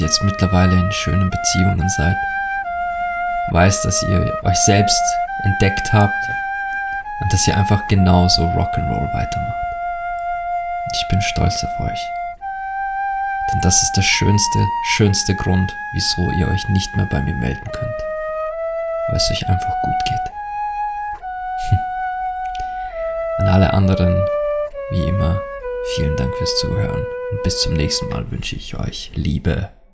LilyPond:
\new Staff \with { instrumentName = "flute" } { \time 4/4 \tempo 4 = 68 dis''4. f''8 g''4 f''4 | dis''4 f''4 g''2 | gis''4 f''2.~ | f''2 g''2 |
ais''4 gis''2. | dis''4 e''4 fis''4 gis''4 | fis''2 e''4 d''4 | cis''4 b'2. | }